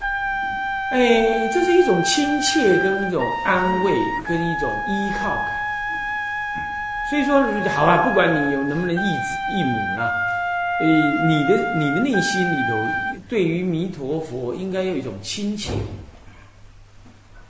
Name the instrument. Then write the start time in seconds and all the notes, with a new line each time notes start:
trumpet
0.00 G5
3.18 A#5
4.23 G#5
8.95 G5
9.98 F5
12.12 G5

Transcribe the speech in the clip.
哎，这是一种亲切，跟一种安慰，跟一种依靠感。所以说，好吧，不管你有能不能一子一母啦，哎，你的你的内心里头，对于弥陀佛，应该有一种亲切、